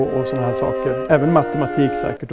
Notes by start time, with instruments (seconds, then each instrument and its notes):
0.00 cello C4, horn G4 C5, flute D#5
1.08 cello D4, horn F4 A#4, flute F5
1.65 horn G#4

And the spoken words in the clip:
och, och sådana här saker. Även matematik säkert